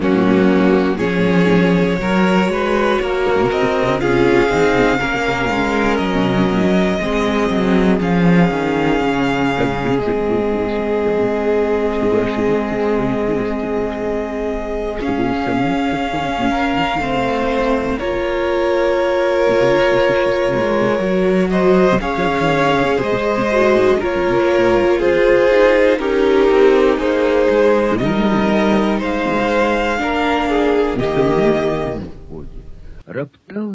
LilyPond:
<<
  \new Staff \with { instrumentName = "violin" } { \time 4/4 \tempo 4 = 60 fis'4 cis''2~ cis''8 dis''8 | f''2 dis''2 | f''2 dis''2~ | dis''2. f''4~ |
f''2 cis''2~ | cis''4. dis''8 f''4 dis''4 | cis''4 c''4 ais'4 c''4 | dis''4 f''2 dis''4 | }
  \new Staff \with { instrumentName = "violin" } { \time 4/4 cis'4 gis'4 ais'8 b'8 ais'4 | gis'4 ais'2 gis'4~ | gis'1~ | gis'1~ |
gis'8 ais'8 c''4 ais'2~ | ais'4. c''8 cis''4 c''4 | ais'4 gis'4 dis'2 | ais'4 c''4 ais'8 gis'8 g'4 | }
  \new Staff \with { instrumentName = "viola" } { \time 4/4 ais4 cis'4 fis'2 | f'8 dis'8 cis'2 c'4 | cis'2 c'2~ | c'2. cis'4~ |
cis'4 c'4 f'2~ | f'4 fis'4 gis'4. fis'8 | f'4. dis'8 g'4 gis'4 | dis'2 d'4 ais4 | }
  \new Staff \with { instrumentName = "cello" } { \time 4/4 fis4 f4 fis8 gis8 ais8 c'8 | cis'8 c'8 ais8 gis8 fis4 gis8 fis8 | f8 dis8 cis4 gis2~ | gis2. cis'4~ |
cis'4 a4 ais2~ | ais8 gis8 fis4 cis'4 gis4 | ais4 f'4 cis'8 c'8 ais8 gis8 | g4 gis4 ais4 dis4 | }
>>